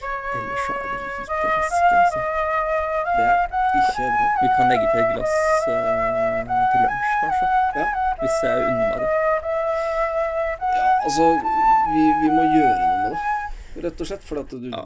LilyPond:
\new Staff \with { instrumentName = "flute" } { \time 4/4 \tempo 4 = 142 cis''2. dis''4 | f''4 dis''2~ dis''16 f''8.~ | f''16 fis''4 gis''4 fis''4 e''8.~ | e''16 dis''4 e''2 fis''8.~ |
fis''16 gis''4 fis''4 gis''8 fis''8 e''8.~ | e''4~ e''16 dis''4 e''4.~ e''16~ | e''4 fis''4 gis''4 a''4 | gis''4 fis''2 gis''4 | }